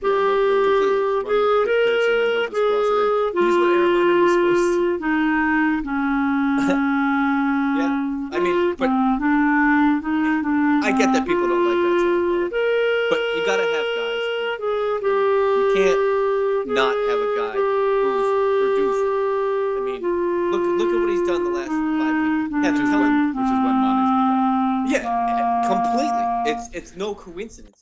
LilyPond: \new Staff \with { instrumentName = "clarinet" } { \time 4/4 \tempo 4 = 72 g'4. gis'8 ais'4 gis'4 | f'2 dis'4 cis'4~ | cis'2 f'8 c'8 d'4 | dis'8 d'8 c'8 f'4. ais'4~ |
ais'4. gis'8 g'2 | gis'4 g'2. | f'2 dis'4 d'4 | c'2 ais2 | }